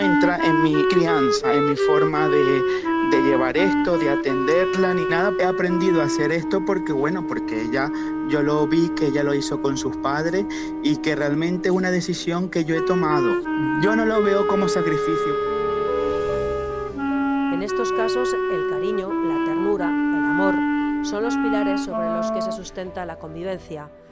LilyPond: \new Staff \with { instrumentName = "clarinet" } { \time 4/4 \tempo 4 = 85 d'8 e'8 fis'8 gis'8 a'8 g'8 fis'4 | e'4 d'8 e'8 fis'2 | e'4 dis'2.~ | dis'1~ |
dis'2 fis'8 f'8 dis'4 | gis'1 | cis'4 fis'2 e'4 | d'2 cis'4 a4 | }